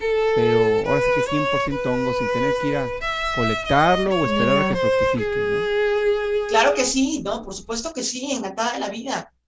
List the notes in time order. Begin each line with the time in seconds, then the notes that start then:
0.00 A4
0.84 B4
1.26 C#5
1.70 B4
3.00 E5
3.64 D#5
4.11 C#5
4.73 C5
5.17 G#4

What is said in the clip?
Pero ahora sí que 100% hongo sin tener que ir a colectarlo o esperar a que fructifique, ¿no? Claro que sí, no, por supuesto que sí, encantada de la vida.